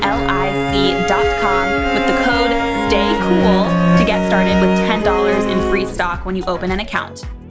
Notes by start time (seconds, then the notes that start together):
0.00 C#3 C#4 G#4 F5
0.91 C#4
1.83 C4
2.27 A#3 A#4
2.75 G#3
3.18 F#3 D#5
3.63 F3 C#5
4.05 F#3 A#4
5.00 G#3 C4 G#4
5.46 F#4